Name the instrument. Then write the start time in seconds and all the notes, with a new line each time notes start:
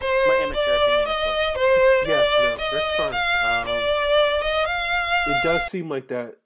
violin
0.01 C5
0.54 D5
1.05 D#5
1.55 C5
2.04 D5
2.58 D#5
3.12 F5
3.66 D5
4.41 D#5
4.65 F5